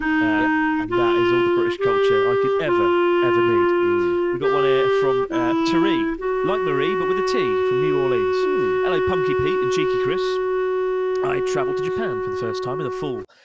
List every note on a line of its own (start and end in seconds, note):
0.00 0.87 D#4
0.88 1.76 F4
1.78 2.65 G4
2.65 4.40 F4
4.40 5.28 G4
5.28 6.16 E4
6.18 13.24 F#4